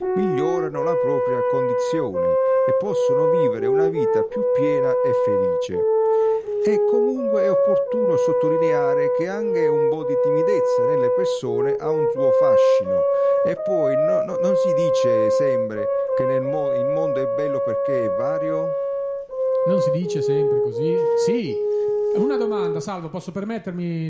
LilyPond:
\new Staff \with { instrumentName = "horn" } { \time 4/4 \tempo 4 = 84 fis'4 b'2 c''4 | b'4 g'8 a'8 b'2 | a'4 gis'4 cis''4 b'4~ | b'4 ais'4 b'2 |
gis'8 ais'8 c''4 cis''4 dis''4 | c''2 cis''8 c''8 cis''4~ | cis''2. c''4 | gis'4 ais'4 gis'2 | }